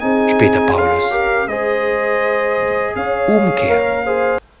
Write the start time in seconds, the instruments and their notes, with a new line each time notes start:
0.00 tuba C4, trombone D#4, horn G#4, trumpet G#5
0.74 tuba C#4, trombone F4, trumpet F5
1.10 trombone G4, horn A#4
1.47 tuba G#3, trombone G#4, horn C5, trumpet D#5
2.95 tuba C#4, horn C#5, trumpet F5
3.66 tuba A#3, trombone A#4
4.05 trombone G#4, horn C5